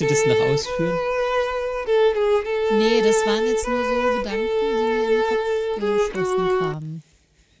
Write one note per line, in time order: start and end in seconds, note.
0.00 0.62 A4
0.64 1.85 B4
1.85 2.14 A4
2.14 2.44 G#4
2.44 3.63 A4
3.63 4.25 B4
4.30 5.79 A4
5.79 6.10 G#4
6.14 6.74 F#4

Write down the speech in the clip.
du das noch ausführen? Nee, das waren jetzt nur so Gedanken, die mir in den Kopf geschossen kamen